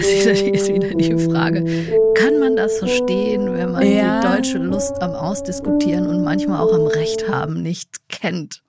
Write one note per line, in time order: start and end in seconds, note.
0.00 0.92 G3
0.92 1.85 E3
1.88 2.82 A3
2.84 3.75 B3
3.75 4.69 C4
4.69 5.63 C#4
5.65 6.57 D4
6.57 7.50 A3